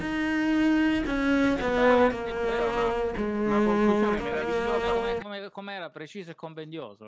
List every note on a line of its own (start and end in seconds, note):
0.00 1.03 D#4
1.06 1.58 C#4
1.61 2.11 B3
2.11 3.14 A#3
3.16 4.18 G#3
4.18 5.21 A#3